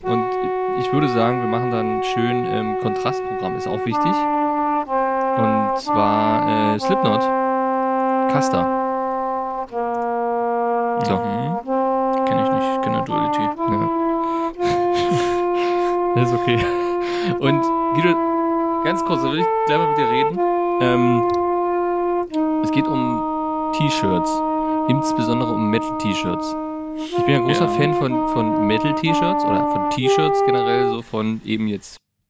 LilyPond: \new Staff \with { instrumentName = "saxophone" } { \time 4/4 \tempo 4 = 62 fis'1 | d'4 c'4 d'4 c'4~ | c'2 ais2 | c'4. d'8 e'4 f'4~ |
f'2 e'2 | a'4 f'2 dis'4~ | dis'1 | f'4 dis'4 d'4 g'4 | }